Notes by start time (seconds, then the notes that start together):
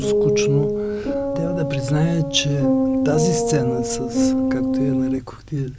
0.00 G#3
1.05 C#4
2.60 C4
3.12 A#3
4.13 C4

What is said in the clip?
скучно. Трябва да призная, че тази сцена с, както я нарекохте,